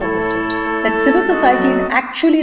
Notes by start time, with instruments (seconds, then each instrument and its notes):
0.00 bassoon A2, clarinet E4, oboe A4, flute C#5
0.64 bassoon A3
1.26 bassoon G#3, clarinet F#4, flute D#5
1.57 bassoon F#3